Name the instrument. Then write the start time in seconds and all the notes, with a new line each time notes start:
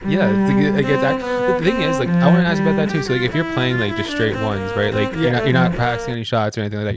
cello
0.03 G3
0.83 C4
1.20 B3
1.65 C4
2.05 F3
2.46 G3
2.88 G4
3.07 F4
3.31 E4
3.69 F4
3.89 E4
4.08 D4
4.34 C4
4.51 A#3
4.92 C4
5.14 A#3
5.34 A3
5.51 F3
5.76 A#3